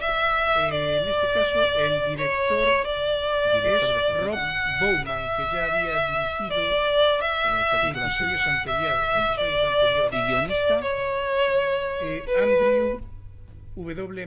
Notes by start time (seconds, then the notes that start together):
0.00 E5
0.71 D5
2.17 C#5
2.84 D5
4.32 F#5
5.06 E5
6.50 D5
7.21 E5
7.94 F#5
8.67 E5
9.36 D5
10.11 E5
10.49 D5
10.81 C#5
12.26 B4